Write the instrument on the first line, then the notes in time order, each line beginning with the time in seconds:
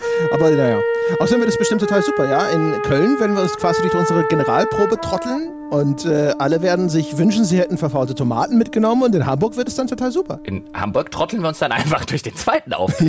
trombone
0.00 A#4
1.80 G#4
3.59 A4
4.95 E4
5.39 D4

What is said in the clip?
Aber naja. Außerdem wird es bestimmt total super, ja. In Köln werden wir uns quasi durch unsere Generalprobe trotteln und äh, alle werden sich wünschen, sie hätten verfaulte Tomaten mitgenommen und in Hamburg wird es dann total super. In Hamburg trotteln wir uns dann einfach durch den zweiten auf.